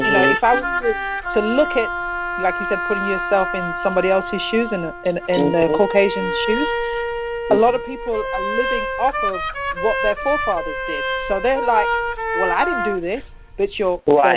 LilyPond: \new Staff \with { instrumentName = "oboe" } { \time 4/4 \tempo 4 = 148 a'4 g'8 f'8 g'4 f'4~ | f'1~ | f'1~ | f'4 ais'2.~ |
ais'1 | c''2~ c''8 d''8 dis''8 cis''8 | c''4 d''4 c''2~ | c''8 ais'4. a'4 f'4 | }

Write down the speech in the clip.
of you know, if I was to to look at like you said, putting yourself in somebody else's shoes, in in, in mm-hmm. the Caucasian shoes, a lot of people are living off of what their forefathers did. So they're like, well, I didn't do this, but you're, right.